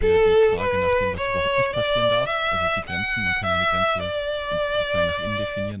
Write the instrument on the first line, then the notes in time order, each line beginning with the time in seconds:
violin
0.01 A4
0.57 B4
1.17 C#5
1.73 D5
2.25 E5
2.87 F#5
3.43 E5
3.99 D5